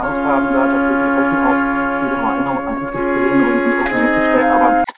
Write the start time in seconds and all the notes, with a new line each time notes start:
0.00 C#3 C#4 F4 C#5
2.93 C#4 F4 G#4
3.88 C4 D#4 D#5
4.40 F5